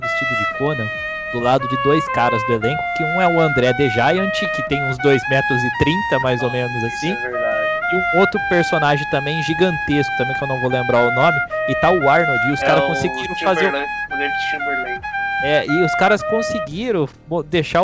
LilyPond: \new Staff \with { instrumentName = "trumpet" } { \time 4/4 \tempo 4 = 115 e''4 dis''2 cis''4 | c''4 f''2 fis''4 | dis''4 f''8 fis''8 gis''4 ais''4 | gis''2 dis''4 f''4 |
g''4 gis''2 g''4 | gis''8 g''8 f''4 dis''4 f''4 | g''4 gis''2 g''4 | f''8 g''16 gis''16 g''4 f''4 dis''4 | }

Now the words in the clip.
vestido de Conan, do lado de dois caras do elenco, que um é o André The Giant, que tem uns 2 metros e 30 mais ou menos Isso assim, é verdade. e um outro personagem também gigantesco, também que eu não vou lembrar o nome, e tá o Arnold, e os É caras conseguiram fazer. o- David Chamberlain. É, e os caras conseguiram deixar